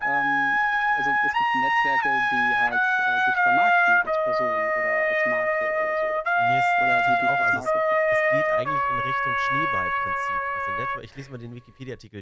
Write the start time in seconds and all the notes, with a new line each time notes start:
0.00 G#5
1.34 A#5
2.02 G#5
2.71 F#5
3.36 F5
4.06 D#5
6.24 F5
7.65 D#5
8.65 C#5